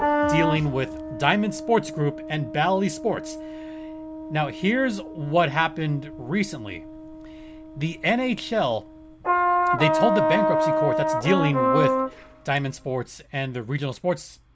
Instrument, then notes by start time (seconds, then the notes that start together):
trombone
0.00 D4
0.57 D#4
9.25 F4
9.79 D#4
11.24 C#4
11.52 C4